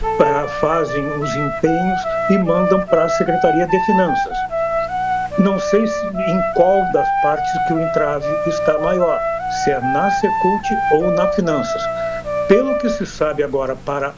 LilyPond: \new Staff \with { instrumentName = "flute" } { \time 4/4 \tempo 4 = 147 a'4 d''2 e''4 | fis''4 e''4 d''4 e''4 | fis''4 a''4 g''8 fis''8 e''4 | fis''4 d''2 e''4 |
fis''4 g''4 fis''4 e''4 | d''2 e''4 fis''4 | g''4 a''4 g''4 d''4 | e''2 d''2 | }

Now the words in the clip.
eh, fazem os empenhos e mandam para a Secretaria de Finanças. Não sei se, em qual das partes que o entrave está maior, se é na Secult ou na Finanças. Pelo que se sabe agora para